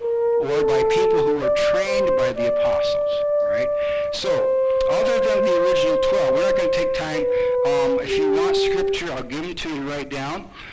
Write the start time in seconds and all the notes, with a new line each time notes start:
0.00 A#4
0.46 A4
1.40 D5
1.86 C5
2.36 D5
4.23 C5
7.10 B4
8.06 G4